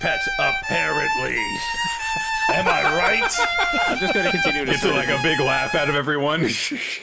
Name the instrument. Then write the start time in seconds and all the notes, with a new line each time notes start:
violin
0.00 G5
0.62 A5
1.35 A#5
1.98 A5
2.65 G5
3.32 F5
3.95 G5
4.66 G#5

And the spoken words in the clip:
pets, apparently. Am I right? I'm just going to continue to It's like a big laugh out of everyone.